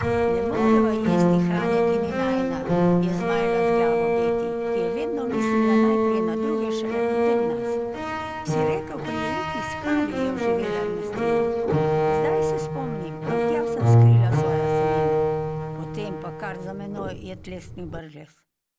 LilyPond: \new Staff \with { instrumentName = "double bass" } { \time 4/4 \tempo 4 = 113 ais4 a4 f4 ais4 | c'4 f4 ais2~ | ais2 a2~ | a4 ais2 dis'4 |
dis4 dis'4. d'8 c'8 ais8 | gis4 ais4 dis2~ | dis4 ais4 ais,4 dis4~ | dis1 | }